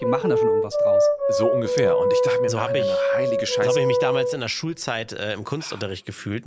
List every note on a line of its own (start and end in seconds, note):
0.00 0.20 B4
0.20 0.67 A4
0.71 1.18 D5
1.18 1.62 C#5
1.62 2.56 B4
2.57 3.48 C#5
3.48 4.41 B4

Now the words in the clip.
Wir machen da schon irgendwas draus. So ungefähr. Und ich dachte mir, so habe ich, eine heilige Scheiße. So habe ich mich damals in der Schulzeit äh, im Kunstunterricht gefühlt.